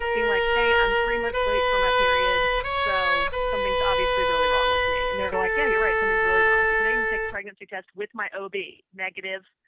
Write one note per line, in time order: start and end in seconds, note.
0.00 1.33 A#4
1.33 2.63 B4
2.63 3.30 C#5
3.32 5.32 B4
5.32 7.32 A4